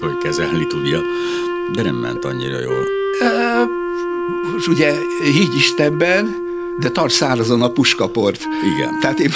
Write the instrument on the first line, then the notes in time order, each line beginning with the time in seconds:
clarinet
0.00 F4
2.66 G4
3.51 F4
8.39 D#4